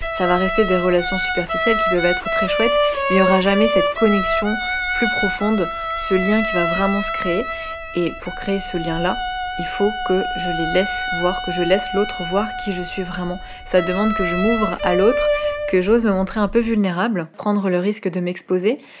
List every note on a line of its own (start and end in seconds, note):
0.01 0.97 E5
0.97 1.46 F#5
1.48 1.96 E5
1.96 2.21 F#5
2.25 2.47 E5
2.47 2.94 D5
2.94 3.43 C#5
3.45 3.95 D5
3.95 4.44 E5
4.44 5.39 F#5
5.39 8.22 E5
8.24 13.76 F#5
13.76 14.74 E5
14.78 15.77 D5